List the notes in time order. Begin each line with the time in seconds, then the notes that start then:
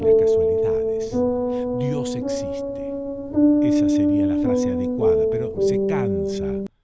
0.00 A3
1.12 B3
2.21 C#4
3.33 D4
4.44 B3
4.98 A3
5.56 G3